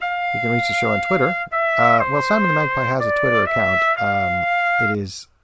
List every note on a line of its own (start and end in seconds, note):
0.00 1.49 F5
1.51 1.99 E5
1.99 2.98 C5
2.99 3.46 D5
3.46 3.95 E5
3.96 4.95 F5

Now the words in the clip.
You can reach the show on Twitter. Uh, well, Simon the Magpie has a Twitter account. Um, it is